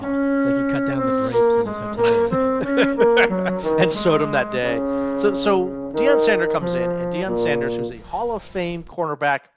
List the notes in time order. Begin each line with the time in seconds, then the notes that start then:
0.00 C#4
0.97 C4
1.31 A#3
1.64 G#3
1.96 A#3
2.29 C4
2.63 C#4
2.96 A#3
3.28 F#3
3.61 D#3
3.94 G#3
4.61 C#3
5.92 D#3
6.60 F3
7.25 A#2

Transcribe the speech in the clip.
Yeah. It's like he cut down the drapes in his hotel room and, and sewed them that day. Yeah. So so Deion Sanders comes in, and Deion Sanders, who's a Hall of Fame cornerback,